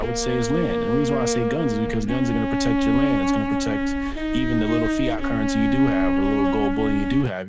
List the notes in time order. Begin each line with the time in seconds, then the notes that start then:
0.01 A#3
2.07 C#4
4.15 D#4
5.20 C#4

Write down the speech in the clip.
would say is land. And the reason why I say guns is because guns are going to protect your land. It's going to protect even the little fiat currency you do have, or the little gold bullion you do have.